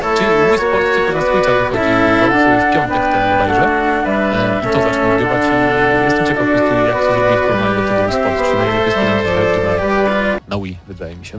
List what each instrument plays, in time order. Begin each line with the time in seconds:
0.00 bassoon A3, oboe E4, cello A4, flute C#5
0.57 bassoon A#3, cello F#4, oboe C#5
1.12 bassoon B3, oboe B4, flute D5
1.72 bassoon C#4, cello E4, oboe A4, flute E5
2.29 cello D4, bassoon D4, flute F#5
2.87 bassoon B3, oboe B4, flute G5
3.45 bassoon A3, oboe F#4, flute F#5
4.03 bassoon G3, oboe B4, flute E5
4.63 bassoon A3, cello C#4, oboe A4
5.19 bassoon D3, cello D4, flute F#5
6.35 bassoon D4, cello F#4, flute D5
6.92 bassoon B3, oboe B4
7.51 bassoon G3, cello G4
8.07 bassoon C4, oboe C5, flute E5
8.36 bassoon B3
8.64 bassoon A3, cello A4
8.94 bassoon G3
9.23 bassoon F3, flute D5
9.78 bassoon G3, cello G4, oboe B4
10.09 cello F4